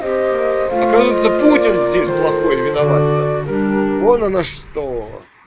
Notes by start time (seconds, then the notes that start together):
0.00 C4 G4 C5 D#5
0.31 A#3
0.69 A3 F4 F5
1.07 D#5
1.38 A#3 D5
1.74 A#4
2.07 D#3 A4 C5
2.75 D3 F#4 D5
3.45 G3 D4 G4 A#4